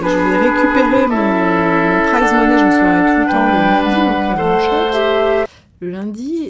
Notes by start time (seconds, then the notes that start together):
0.00 B3 D4 G#4 B4
1.09 C#4 E4 A4 E5
2.19 D4 F#5
3.26 G3 B4 G5
3.83 F#5
4.36 A3 A4 C5
4.92 G4 E5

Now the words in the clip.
Et je vais récupérer mon, mon prize money, je me souviendrai tout le temps le lundi, donc euh, mon chèque, le lundi.